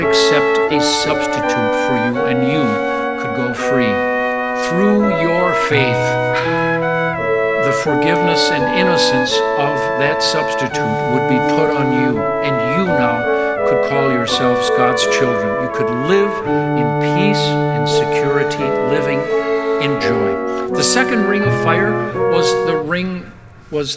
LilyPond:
<<
  \new Staff \with { instrumentName = "trumpet" } { \time 4/4 \tempo 4 = 84 e''4 fis''4 g''4 fis''4~ | fis''4 dis''2 e''4 | fis''4 gis''8 fis''8 e''4 fis''4 | gis''4 a''2 fis''4~ |
fis''4 e''4 fis''4 e''4 | d''2 cis''4 fis''4~ | fis''2 e''2~ | e''4 d''2 cis''4 | }
  \new Staff \with { instrumentName = "horn" } { \time 4/4 a'2 b'4 cis''4~ | cis''4 b'2~ b'8 ais'8 | b'2 cis''4 a'4 | b'4 cis''2 a'4~ |
a'2 d''4. cis''8 | b'2 a'2~ | a'2 b'4 a'4 | g'8 fis'4. f'4 fis'4 | }
  \new Staff \with { instrumentName = "trombone" } { \time 4/4 cis'4 d'2 cis'4~ | cis'4 fis'2 e'4 | dis'4 e'2 d'4~ | d'4 e'2 d'4~ |
d'4 e'4 d'8 cis'8 b8 cis'8 | fis'4 e'2 d'4~ | d'2. cis'4~ | cis'4 fis4 gis4 ais4 | }
  \new Staff \with { instrumentName = "tuba" } { \time 4/4 a4 d'8 cis'8 b4 ais4~ | ais4 b2 cis'4 | b,4 e4 a4 d'8 cis'8 | b4 a2 d4 |
d'4 cis'4 b8 a8 gis8 ais8 | b8 a8 gis4 a4 d4~ | d4 a4 gis4 a4 | ais4 b4 b,4 fis4 | }
>>